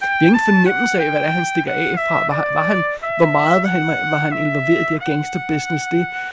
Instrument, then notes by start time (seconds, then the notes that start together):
trumpet
0.00 G5
0.34 A5
0.65 F#5
0.99 G5
1.66 F#5
1.96 E5
2.30 D5
3.01 E5
3.64 F#5
4.31 E5
5.00 F#5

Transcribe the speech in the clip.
Vi har ingen fornemmelse af, hvad det er, han stikker af fra. Var, var han, hvor meget var han, var, var han involveret i de her gangster business? Det,